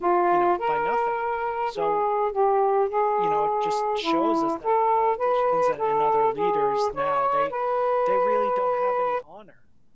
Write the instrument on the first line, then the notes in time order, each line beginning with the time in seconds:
saxophone
0.00 F4
0.58 A#4
1.74 G#4
2.32 G4
2.89 G#4
4.00 E4
4.63 A4
5.17 B4
5.77 A4
6.34 G#4
6.94 C#5
7.49 B4